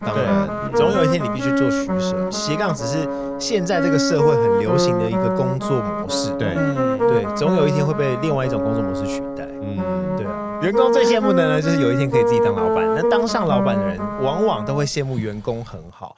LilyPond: \new Staff \with { instrumentName = "bassoon" } { \time 4/4 \tempo 4 = 129 gis8 g8 gis8 ais8 c'8 gis8 cis'4 | fis4 gis4 cis2 | cis'4 ais4 f4 fis4 | gis4 cis4 cis'8 c'8 ais8 gis8 |
fis4 gis4 cis2~ | cis4 fis4 gis4 ais4 | c'4 cis'4 ais4 a4 | ais8 gis8 g4 gis2 | }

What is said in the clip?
当然，总有一天你必须做取舍。斜杠只是现在这个社会很流行的一个工作模式。对，嗯，对，总有一天会被另外一种工作模式取代，嗯，对啊，员工最羡慕的呢，就是有一天可以自己当老板。那当上老板的人，往往都会羡慕员工很好。